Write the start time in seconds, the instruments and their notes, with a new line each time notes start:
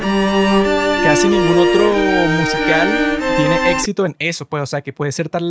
0.00 cello G3, viola G4, violin D5 A#5
0.64 cello D4, violin A5
0.97 viola F4
1.28 cello A#3, violin A#5
1.91 viola D#4, cello D#4, violin A#4 G5
2.57 cello D4
3.19 cello C4, violin C5 A5